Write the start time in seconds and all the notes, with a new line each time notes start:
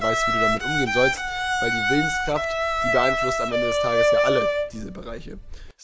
0.00 E5
0.59 F#5
0.86 G5
1.16 F#5
2.35 E5
3.51 D5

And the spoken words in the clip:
weißt, wie du damit umgehen sollst, weil die Willenskraft, die beeinflusst am Ende des Tages ja alle diese Bereiche. Das